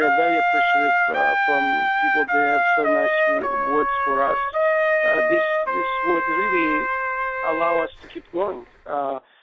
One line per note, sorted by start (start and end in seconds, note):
0.00 1.13 F5
1.14 2.27 G5
2.27 2.84 F5
2.84 3.40 D#5
3.42 4.53 C#5
4.53 5.66 D#5
5.66 7.92 C5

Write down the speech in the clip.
are very appreciative uh, from people that have so nice w- words for us. Uh, this this would really allow us to keep going. Uh,